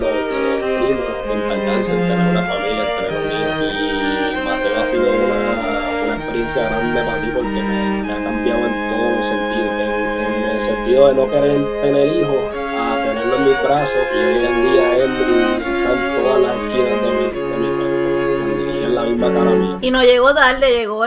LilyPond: <<
  \new Staff \with { instrumentName = "violin" } { \time 4/4 \tempo 4 = 97 dis''2. f''4~ | f''4 g''2. | f''2 g''2 | ais''4 gis''2.~ |
gis''2~ gis''16 dis''4.~ dis''16~ | dis''16 f''4 fis''4 gis''4.~ gis''16~ | gis''16 fis''4 f''4 dis''4.~ dis''16 | cis''2. a'4 | }
  \new Staff \with { instrumentName = "violin" } { \time 4/4 ais'4 c''2. | d''4 dis''4 ais'4 c''4~ | c''4 ais'2.~ | ais'4 c''2.~ |
c''1~ | c''16 cis''2 c''4 cis''8.~ | cis''16 dis''4 cis''4.~ cis''16 c''4 | gis'2. fis'4 | }
  \new Staff \with { instrumentName = "viola" } { \time 4/4 g'2 gis'2 | ais'2 dis'2~ | dis'4 d'4 dis'2~ | dis'1~ |
dis'2~ dis'16 gis'4.~ gis'16~ | gis'4~ gis'16 ais'4 gis'8 fis'8 f'8.~ | f'16 dis'4 f'8 fis'16 gis'8. dis'16 gis'8 fis'8 | f'2. cis'4 | }
  \new Staff \with { instrumentName = "cello" } { \time 4/4 dis'8 cis'8 c'8 ais8 gis8 g8 f4 | ais4 dis4 dis'8 d'8 c'8 ais8 | gis4 ais4 dis2 | g4 gis2.~ |
gis1~ | gis16 cis'4 ais4 f'4 ais8.~ | ais16 c'4 cis'4 gis4.~ gis16 | cis2. fis4 | }
>>